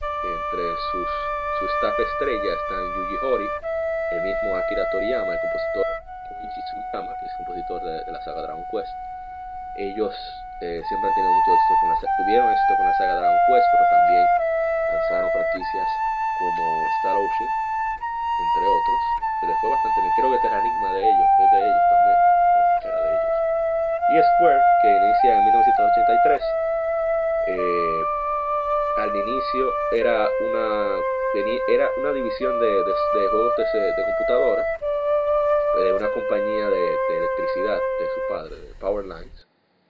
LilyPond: \new Staff \with { instrumentName = "flute" } { \time 4/4 \tempo 4 = 50 d''2. e''4~ | e''4 fis''2.~ | fis''4 a''4 g''4 f''4 | e''4 a''2 ais''4 |
a''4. g''8 f''4 e''4 | f''4 g''8 f''8 e''4 d''4~ | d''4 c''2 d''4 | e''4 d''4 c''2 | }